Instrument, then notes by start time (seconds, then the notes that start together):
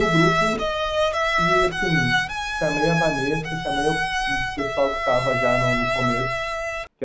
violin
0.00 E5
0.58 D#5
1.13 E5
1.71 F#5
2.29 G#5
3.44 F#5
4.57 E5